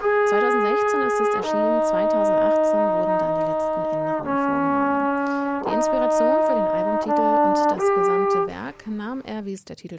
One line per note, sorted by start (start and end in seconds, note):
0.00 1.41 G#4
1.42 4.24 D#4
4.24 5.65 C#4
5.69 7.06 D#4
7.06 7.77 D4
7.78 8.48 G4